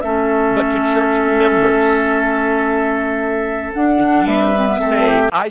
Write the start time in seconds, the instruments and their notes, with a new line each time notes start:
0.00 bassoon A3, clarinet C#4, oboe A4, flute E5
3.73 bassoon D4, clarinet D4, flute F#5
4.25 bassoon G3, oboe B4, flute E5
4.55 clarinet C4
4.67 clarinet B3
4.78 bassoon A3, clarinet C4, oboe A4
5.07 oboe G4